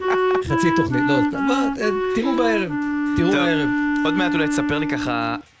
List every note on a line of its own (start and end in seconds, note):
0.00 0.42 F#4
0.46 0.88 E4
0.88 1.31 D4
1.31 1.75 C#4
1.79 2.20 F#4
2.20 2.65 E4
2.66 5.41 D4